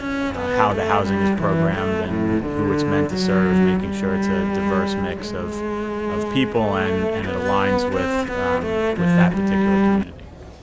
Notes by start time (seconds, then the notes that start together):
0.00 C#4
0.34 B3
0.72 A3
1.03 G3
1.39 E3
1.75 A3
2.08 A2
2.42 D3
3.10 F#3
3.79 G3
5.21 G#3
6.55 A3
7.25 B3
7.92 C4
8.28 B3
8.61 A3
8.97 F3
9.33 G3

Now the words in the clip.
uh, how the housing is programmed, and who it's meant to serve, making sure it's a diverse mix of, of people and, and it aligns with, um, with that particular community.